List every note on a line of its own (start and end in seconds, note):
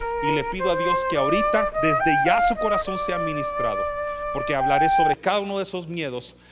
0.00 0.55 A#4
0.59 1.14 C5
1.14 1.71 D5
1.72 2.00 D#5
2.00 2.25 G5
2.25 2.54 F5
2.55 2.83 D#5
2.85 4.57 D5
4.57 5.14 G5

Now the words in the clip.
Y le pido a Dios que ahorita, desde ya su corazón sea ministrado. Porque hablaré sobre cada uno de esos miedos.